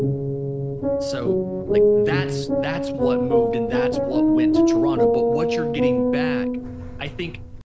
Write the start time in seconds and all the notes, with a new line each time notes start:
0.00 C#3
0.82 C#4
1.25 F#3
1.68 G#3
2.09 C#3
2.48 C#4
2.98 B3
3.30 A#3
3.71 B3
3.92 C#4
4.12 D#4
4.54 E4
4.96 A#3
5.77 B3